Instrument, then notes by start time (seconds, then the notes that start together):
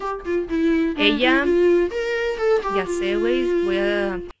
viola
0.00 G4
0.24 F4
0.48 E4
0.95 D4
1.22 E4
1.43 F4
1.90 A#4
2.37 A4
2.63 G4
2.84 F4